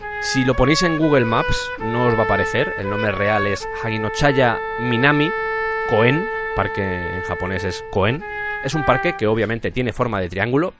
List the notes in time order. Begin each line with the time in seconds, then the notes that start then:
0.00 G#4
0.51 C#5
1.01 B4
1.79 A4
2.83 B4
3.08 C#5
3.60 A4
8.19 G#4
8.72 G4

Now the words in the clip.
Si lo ponéis en Google Maps, no os va a aparecer. El nombre real es Haginochaya Minami Koen. Parque en japonés es Koen. Es un parque que obviamente tiene forma de triángulo.